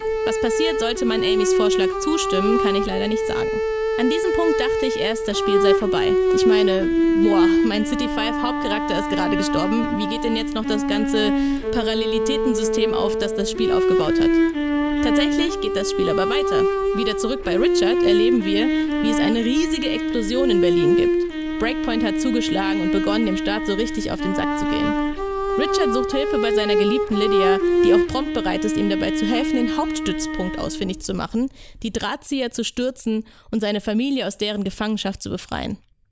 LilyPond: \new Staff \with { instrumentName = "viola" } { \time 4/4 \tempo 4 = 62 a'4 fis'4 g'4 a'4~ | a'4. g'8 fis'4 e'4 | d'2. cis'4 | a2 fis'8 e'8 d'4 |
g'2 f'4 dis'8 d'8 | dis'4 f'4 dis'2~ | dis'4 d'4 g'4 gis'4 | g'8 f'8 dis'2. | }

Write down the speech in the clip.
Was passiert, sollte man Amys Vorschlag zustimmen, kann ich leider nicht sagen. An diesem Punkt dachte ich erst, das Spiel sei vorbei. Ich meine, boah, mein City 5 Hauptcharakter ist gerade gestorben. Wie geht denn jetzt noch das ganze Parallelitätensystem auf, das das Spiel aufgebaut hat? Tatsächlich geht das Spiel aber weiter. Wieder zurück bei Richard erleben wir, wie es eine riesige Explosion in Berlin gibt. Breakpoint hat zugeschlagen und begonnen, dem Staat so richtig auf den Sack zu gehen. Richard sucht Hilfe bei seiner geliebten Lydia, die auch prompt bereit ist, ihm dabei zu helfen, den Hauptstützpunkt ausfindig zu machen, die Drahtzieher zu stürzen und seine Familie aus deren Gefangenschaft zu befreien.